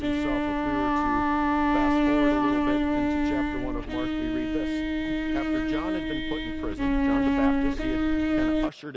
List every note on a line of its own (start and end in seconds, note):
0.00 3.87 D4
3.88 6.77 D#4
6.77 7.74 C#4
7.79 8.69 D#4